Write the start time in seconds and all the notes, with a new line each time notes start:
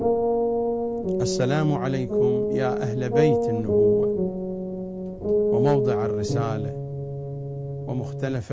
0.00 A#3
1.03 F#3
2.09 G#3
3.11 A#3
3.67 G#3
4.15 F#3
5.23 G#3
6.28 C#3